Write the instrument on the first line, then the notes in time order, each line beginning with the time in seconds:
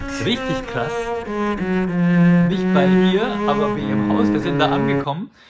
cello
0.00 C#4
0.34 C4
0.63 A#3
1.26 G#3
1.59 F#3
1.88 F3
2.52 F#3
3.15 G#3
3.78 G#2
4.42 C#3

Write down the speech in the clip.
Richtig krass. Nicht bei ihr, aber bei ihrem Haus. Wir sind da angekommen,